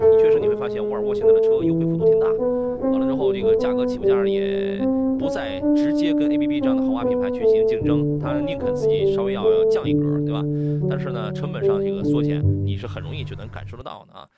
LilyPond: \new Staff \with { instrumentName = "tuba" } { \time 4/4 \tempo 4 = 150 a4 gis2 a4 | e4 a4 b4 c'4 | g8 a8 b4 g2 | c'4 cis'4 d'2~ |
d'8 c'4 b4 a4 d8~ | d8 d'8 cis'8 b8 a8 g4 a8~ | a8 d2~ d8 fis4~ | fis4 g4 d4 g,4 | }